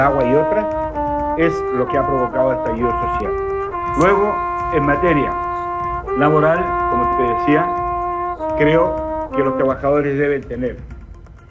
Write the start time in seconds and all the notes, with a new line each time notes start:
0.00 D#4
0.93 D4
1.40 G4
1.86 F4
2.31 D#4
2.81 F4
3.23 G4
3.71 F4
6.06 G4
6.52 F4
8.37 D#4
9.29 C4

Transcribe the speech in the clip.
agua y otras, es lo que ha provocado el estallido social. Luego, en materia laboral, como te decía, creo que los trabajadores deben tener